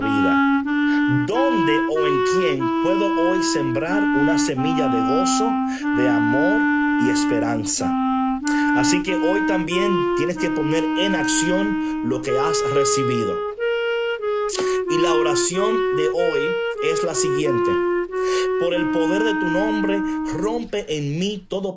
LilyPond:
\new Staff \with { instrumentName = "clarinet" } { \time 4/4 \tempo 4 = 93 cis'4 d'4 e'4 fis'4 | e'2 d'4 c'4~ | c'4 d'2. | c'4 d'4 dis'4 f'4 |
dis'2. gis'4~ | gis'4 ais'4 gis'8 fis'8 f'4 | fis'4 ais'4 gis'8 fis'8 f'4 | fis'4 dis'2. | }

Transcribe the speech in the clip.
vida. ¿Dónde o en quién puedo hoy sembrar una semilla de gozo, de amor y esperanza? Así que hoy también tienes que poner en acción lo que has recibido. Y la oración de hoy es la siguiente. Por el poder de tu nombre, rompe en mí todo